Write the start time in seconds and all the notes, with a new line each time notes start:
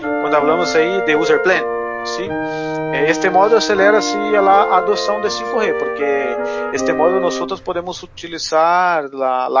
0.00 D4 A4 D5 F5
0.39 C4
0.75 A#3 A#4
1.14 A3 C5
1.48 A#3 F4 A#4 D5
2.24 D#3 D#4 G5
2.98 D#4
3.73 D4 F4 F5
4.49 A3 C5
4.88 D#5
5.24 A#3 A#4 D5
5.62 G4
5.98 G#4 D5 F5
6.36 B3 A#4
6.74 C4 G4 C5 D#5